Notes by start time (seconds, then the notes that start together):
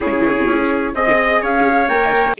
0.00 C#3 E4 G#4 C#5
0.45 C#4
0.94 C4 G#4 D#5
1.42 C#4 C#5 F5
1.88 A#3 A#4 G5